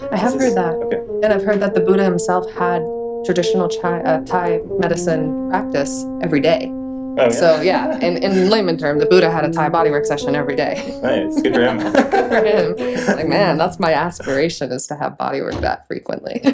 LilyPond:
\new Staff \with { instrumentName = "tuba" } { \time 4/4 \tempo 4 = 141 cis'8 c'8 ais4. gis8 g4 | a2 ais2 | a4 ais8 c'8 ais8 a8 g8 f8 | c'1~ |
c'1~ | c'4 a4 e4 a4 | b4 cis'4 dis'4 e'8 dis'8 | cis'8 b8 a4 b4 e4 | }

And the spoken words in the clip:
I have heard that. Okay. And I've heard that the Buddha himself had traditional Chai, uh, Thai medicine practice every day. Oh, yeah. So yeah, in, in layman term, the Buddha had a Thai bodywork session every day. nice. Good for him. Good for him. Like man, that's my aspiration is to have bodywork that frequently.